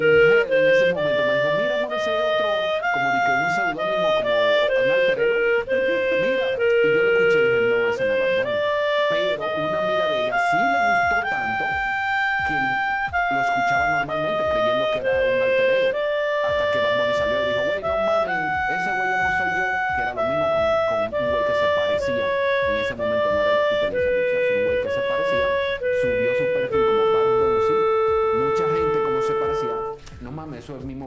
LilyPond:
\new Staff \with { instrumentName = "clarinet" } { \time 4/4 \tempo 4 = 64 ais'8 c''8 d''4 dis''4 f''4 | dis''8 d''8 c''8 ais'8 c''4 ais'4~ | ais'8 c''8 d''4 dis''4 f''4 | g''2 f''4 dis''4 |
c''4 d''2 e''8 fis''8~ | fis''4. e''4 d''4 cis''8~ | cis''8 d''4 b'4 cis''4 b'8~ | b'8 a'2.~ a'8 | }